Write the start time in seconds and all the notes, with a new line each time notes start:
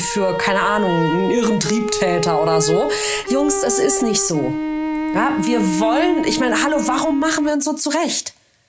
0.00 A#4
1.63 G#4
3.25 G4
4.31 D#4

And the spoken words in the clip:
für, keine Ahnung, einen irren Triebtäter oder so. Jungs, das ist nicht so. Ja, wir wollen, ich meine, hallo, warum machen wir uns so zurecht?